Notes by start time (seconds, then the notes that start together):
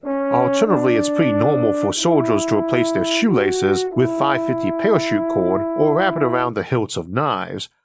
0.03 C#4
0.66 D4
1.97 E4
3.27 F#4
3.91 E4